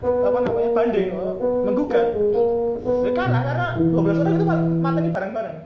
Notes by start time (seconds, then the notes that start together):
0.03 B3
0.47 A#3
0.94 F#3
1.39 B3
1.90 A#3
2.13 G#3
2.33 A#3
2.85 B3
3.25 B2
3.75 E3